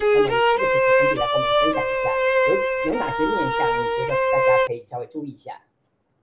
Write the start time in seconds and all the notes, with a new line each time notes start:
0.00 G#4
0.29 A#4
0.57 C5
1.15 D5
1.73 C5
2.93 A#4
4.09 C5